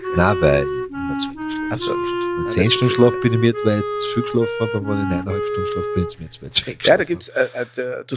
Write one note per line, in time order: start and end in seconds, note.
0.00 0.87 F#4
0.88 1.32 C#4
1.33 1.77 D#4
1.78 2.62 F4
2.62 3.49 F#4
3.51 4.38 G#4
4.38 4.80 A#4
4.80 5.24 C#4
5.25 6.12 G#4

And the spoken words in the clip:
Nein, weil immer zu wenig schlafe. Ach so. Wenn ich das 10 Stunden schlafe, bin ich mir, ich zu viel geschlafen aber wenn ich eineinhalb Stunden schlafe, bin ich mir zu wenig Ja, da gibt's, äh, äh, du,